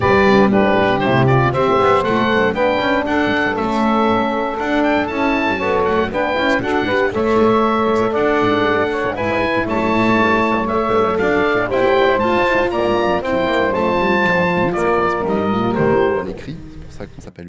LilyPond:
<<
  \new Staff \with { instrumentName = "oboe" } { \time 4/4 \tempo 4 = 118 d''4 b'4 c''8 d''8 e''4 | fis''4 g''4 fis''4 e''4~ | e''4 fis''8 g''8 a''4. fis''8 | g''4 fis''4 e''2 |
fis''2 gis''4 a''4~ | a''4 e''4 f''4 g''4 | a''4 ais''4 g''4 a''4~ | a''4 d''4 dis''4 c''4 | }
  \new Staff \with { instrumentName = "saxophone" } { \time 4/4 b'4 g'2 c''4~ | c''4 b'4 a'2~ | a'2. cis''4 | b'4 a'8 b'8 cis''2 |
d''4. cis''8 b'4 cis''4~ | cis''2 d''4 c''4~ | c''4 d''4 c''2~ | c''4 ais'2. | }
  \new Staff \with { instrumentName = "horn" } { \time 4/4 g'4 d'4 e'8 f'8 g'4 | a'4 d'2 cis'4~ | cis'4 d'4 e'4 a'4 | d'8 e'8 fis'8 g'8 a'2~ |
a'2 e'2~ | e'4 a'2 g'4 | f'8 e'16 f'4~ f'16 e'4 f'4~ | f'2 dis'8 f'8 g'4 | }
  \new Staff \with { instrumentName = "double bass" } { \time 4/4 g2 c4 c'8 b8 | a4 b8 cis'8 d'4 a4~ | a4 d'4 cis'4 b8 a8 | b8 cis'8 d'4 a2 |
d'2 e'4 a4~ | a2 d'4 e'4 | f'4 ais4 c'8 ais8 a8 g8 | f4 ais4 g4 dis4 | }
>>